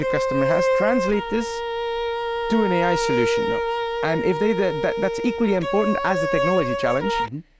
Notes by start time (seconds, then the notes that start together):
0.00 C5
1.12 A#4
5.62 C#5
6.99 A#4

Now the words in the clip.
a customer has, translate this to an AI solution. Yeah. And if they that, that that's equally important as the technology challenge, mm-hmm.